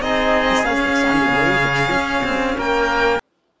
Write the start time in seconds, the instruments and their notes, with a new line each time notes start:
0.00 cello C4, trombone D#4, oboe G#4, violin D#5
0.64 cello C#4, trombone C#4, violin F5
1.28 cello C#3
1.90 cello C#4
2.24 cello C4
2.57 cello A#3, oboe A#4, violin G5